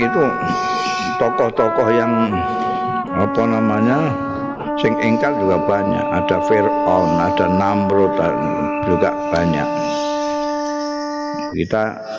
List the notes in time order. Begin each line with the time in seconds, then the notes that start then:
0.00 F#4
1.57 E4
2.30 F#4
3.06 C#4
4.64 D4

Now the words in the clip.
itu tokoh-tokoh yang apa namanya sing engkar juga banyak. Ada Fir'aun, ada Namrud juga banyak. Kita